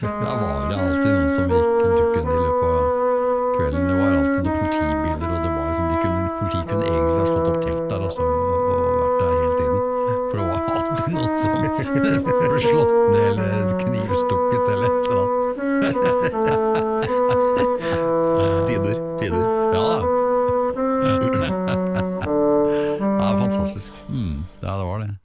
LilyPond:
\new Staff \with { instrumentName = "bassoon" } { \time 4/4 \tempo 4 = 81 gis4 cis'4 ais4 b4~ | b4 cis'4 dis'4 e'4~ | e'4 e2 b4~ | b2 e'4 dis'4 |
cis'8 b8 ais4 fis4 b4~ | b4 cis'8 b8 a4 b4 | e2 a4 b4 | c'4 fis4 d4 g4 | }